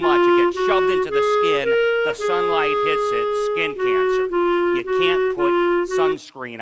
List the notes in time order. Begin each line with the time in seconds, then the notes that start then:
0.00 F4
0.53 F#4
1.08 G#4
1.62 A#4
2.18 G#4
3.75 F#4
4.28 F4
4.83 F#4
5.35 F4
5.87 F#4